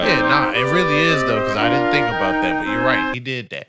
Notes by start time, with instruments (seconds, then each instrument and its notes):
0.00 bassoon C4, clarinet D#4, oboe G4, flute C5
0.52 bassoon B3, clarinet G4, flute D5, oboe D5
1.07 bassoon C4, flute D#5
1.35 oboe C5
1.56 bassoon D4, clarinet F4, oboe A#4, flute F5
2.10 bassoon D#4, clarinet D#4, flute G5
2.64 bassoon C4, oboe C5, flute G#5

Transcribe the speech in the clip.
Yeah, ahead. nah, it really is though, because I didn't think about that. But you're right, he did that.